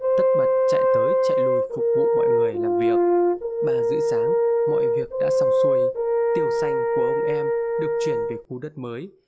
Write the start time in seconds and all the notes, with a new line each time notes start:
0.00 C5
1.69 A#4
2.53 F4
3.40 A#4
5.10 C5
5.95 A#4